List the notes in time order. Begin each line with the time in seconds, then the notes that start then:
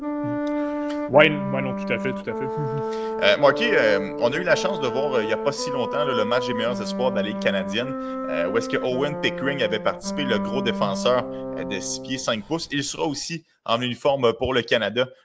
0.00 D4
1.11 G3
2.26 A3
3.34 D3
4.46 A3
5.55 B3
6.66 G3
7.78 C4
8.89 F3
10.02 G3
11.12 C3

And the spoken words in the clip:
Mm. Oui, non, tout à fait, tout à fait. euh, Marky, euh, on a eu la chance de voir euh, il n'y a pas si longtemps le match des meilleurs espoirs de la Ligue canadienne, où est-ce que Owen Pickering avait participé, le gros défenseur de 6 pieds 5 pouces. Il sera aussi en uniforme pour le Canada